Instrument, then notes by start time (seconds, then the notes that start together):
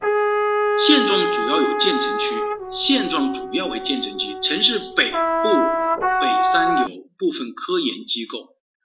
trombone
0.02 G#4
2.58 F#4
5.12 E4
6.01 F#4